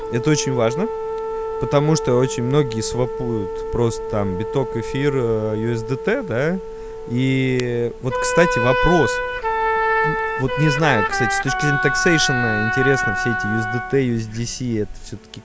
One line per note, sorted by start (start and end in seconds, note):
0.00 8.09 A4
8.10 9.42 B4
9.42 10.43 A4
10.47 10.81 B4
10.81 11.10 A4
11.10 11.43 G4
11.45 14.15 F#4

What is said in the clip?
Это очень важно, потому что очень многие свапуют просто там биток, эфир, э, USDT, да, и вот, кстати, вопрос, вот не знаю, кстати, с точки зрения taxation интересно, все эти USDT, USDC, это все-таки